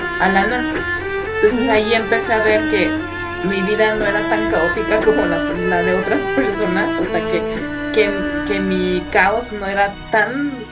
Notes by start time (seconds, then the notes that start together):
0.00 F4
0.50 D#4
0.78 F4
1.01 G4
1.25 A4
1.51 A#4
1.77 G#4
2.00 G4
2.25 F4
2.51 D#4
2.99 F4
4.04 E4
4.52 F4
4.76 E4
5.04 D4
5.55 A4
6.03 G4
6.52 E4
7.07 A3
7.58 D4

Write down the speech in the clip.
Alanon. Entonces ahí empecé a ver que mi vida no era tan caótica como la, la de otras personas, o sea que, que, que, mi caos no era tan